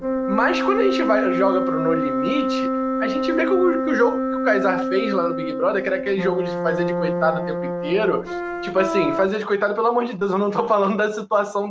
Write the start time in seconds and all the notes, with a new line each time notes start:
0.00 C4
6.16 F3
8.25 F4
8.74 E4